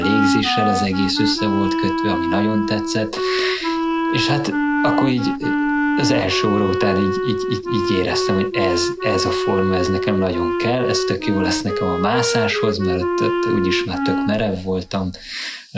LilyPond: \new Staff \with { instrumentName = "clarinet" } { \time 4/4 \tempo 4 = 134 cis'4 b4 cis'8 d'8 e'4~ | e'2. fis'4 | e'2 d'4. cis'8 | d'2 fis'2~ |
fis'4 f'4 fis'4 f'4 | fis'2. f'4 | fis'4 dis'4 gis'4 ais'4 | gis'8 fis'8 f'2 cis'4 | }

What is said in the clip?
légzéssel az egész össze volt kötve, ami nagyon tetszett. És hát akkor így az első óra után így, így, így, így éreztem, hogy ez, ez a forma, ez nekem nagyon kell, ez tök jó lesz nekem a mászáshoz, mert ott, ott úgyis már tök merev voltam,